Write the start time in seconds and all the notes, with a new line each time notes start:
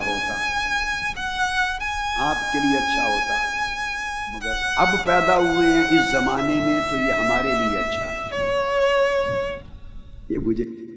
0.00 G#5
1.16 F#5
1.79 G#5
4.40 F#5
5.06 E5
5.38 F#5
6.37 E5
8.31 C#5